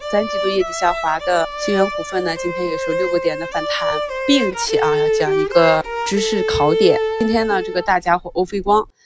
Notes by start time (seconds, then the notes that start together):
0.00 D5
0.59 E5
1.19 D5
2.35 C5
3.51 D5
4.08 C5
4.53 A#4
4.67 A4
5.25 G4
5.50 C5
5.84 A#4
6.14 A4